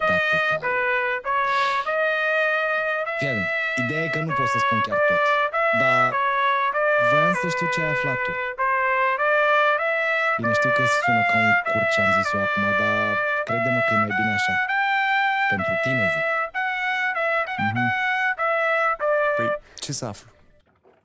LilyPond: \new Staff \with { instrumentName = "trumpet" } { \time 4/4 \tempo 4 = 98 dis''4 b'4 cis''4 dis''4~ | dis''4 e''2 cis''4 | d''4 e''4 cis''4 d''4 | b'2 c''4 d''4 |
e''4 d''4 f''4 e''4 | d''2 e''4 fis''4 | g''4. e''4. fis''4 | e''8 fis''16 g''16 fis''4 e''4 d''4 | }